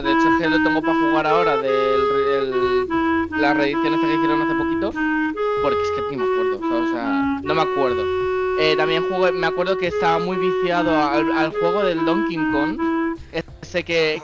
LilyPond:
\new Staff \with { instrumentName = "clarinet" } { \time 4/4 \tempo 4 = 146 e'4 dis'4 e'4 a'4 | gis'2 fis'4 e'4 | dis'4 e'2. | dis'4 gis'2 fis'4 |
e'4 cis'4 fis'2~ | fis'1 | gis'4 fis'4 dis'4 e'4 | gis'4 e'4 dis'4 e'4 | }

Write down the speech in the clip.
De hecho, es que lo tengo para jugar ahora de la reedición esta que hicieron hace poquito. Porque es que ni me acuerdo. O sea, no me acuerdo. Eh, también jugué, me acuerdo que estaba muy viciado al, juego del Donkey Kong. Ese que,